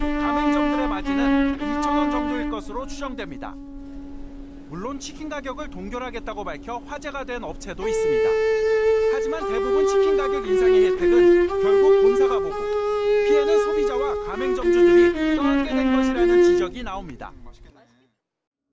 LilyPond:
\new Staff \with { instrumentName = "viola" } { \time 4/4 \tempo 4 = 115 d'2 cis'4 d'4~ | d'4 cis'2.~ | cis'1~ | cis'2. a'4~ |
a'2 g'2 | fis'4 f'4 g'2 | gis'2.~ gis'8 fis'8 | f'4 dis'8 cis'8 c'4 f'4 | }